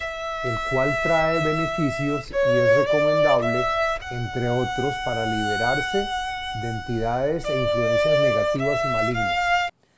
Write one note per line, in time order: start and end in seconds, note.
0.00 2.24 E5
2.32 2.86 C#5
2.86 3.42 D5
3.42 3.99 E5
4.01 7.44 F#5
7.44 8.58 D5
8.59 9.14 E5
9.14 9.70 F5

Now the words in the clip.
el cual trae beneficios y es recomendable, entre otros, para liberarse de entidades e influencias negativas y malignas